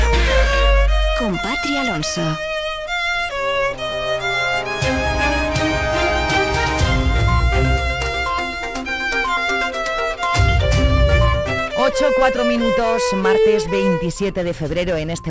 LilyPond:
\new Staff \with { instrumentName = "violin" } { \time 4/4 \tempo 4 = 136 ais'8 c''8 cis''4 dis''4 f''4~ | f''8 dis''2 f''4 cis''8~ | cis''8 dis''4 f''4 gis''4.~ | gis''8 g''2. f''8~ |
f''1 | g''4 f''4 e''4 f''4 | d''2 e''8 d''8 c''4 | d''8 c''8 b'4 a'4 b'4 | }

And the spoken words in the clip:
Con Alonso. 8, 4 minutos, martes 27 de febrero en este